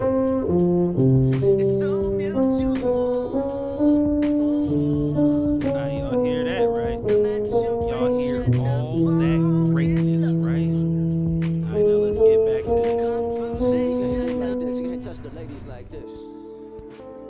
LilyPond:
\new Staff \with { instrumentName = "tuba" } { \time 4/4 \tempo 4 = 128 c'4 f4 c4 g4~ | g4 c'4 b4 cis'4 | d'2 d4 d'4 | cis'4 b4 ais4 gis4 |
ais4 b4 b,4 e4~ | e1~ | e4 gis4 a4 ais4~ | ais4 b2. | }